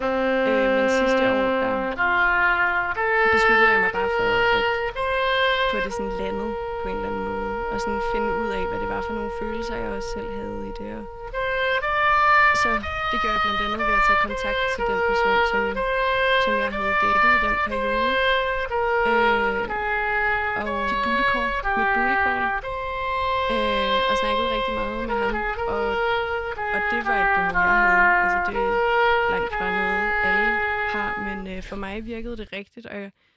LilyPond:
\new Staff \with { instrumentName = "oboe" } { \time 4/4 \tempo 4 = 61 c'2 f'4 a'4 | ais'4 c''4 ais'2~ | ais'2.~ ais'8 c''8 | d''4 dis''4 d''8 c''8 ais'4 |
c''4 d''4 c''4 ais'4 | gis'4 cis''4 g'4 c''4~ | c''4. ais'16 gis'16 ais'4 gis'8 g'8 | f'4 ais'4 gis'2 | }